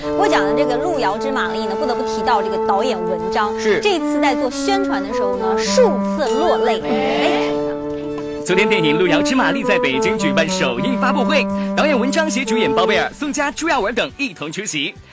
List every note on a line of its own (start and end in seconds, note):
0.00 1.13 D3
1.14 3.96 A3
3.96 4.49 D4
4.49 5.06 C#4
5.08 5.37 B3
5.37 5.64 A3
5.64 6.21 G3
6.22 6.78 A3
6.78 8.46 D3
8.46 9.03 A3
9.04 9.32 D4
9.35 9.60 C#4
9.60 9.88 B3
9.91 10.17 A3
10.17 10.46 G3
10.46 10.74 F#3
10.75 12.44 G3
12.44 13.01 A3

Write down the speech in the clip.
不过讲的这个路遥知马力呢，不得不提到这个导演文章，是这次在做宣传的时候呢，数次落泪，为什么呢？昨天，电影《路遥知马力》在北京举办首映发布会，导演文章携主演包贝尔、宋佳、朱亚文等一同出席。